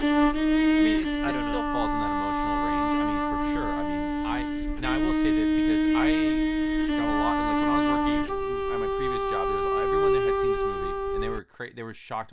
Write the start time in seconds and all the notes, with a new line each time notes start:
0.00 D4
0.34 D#4
1.03 D4
4.82 D#4
6.88 D4
8.28 G4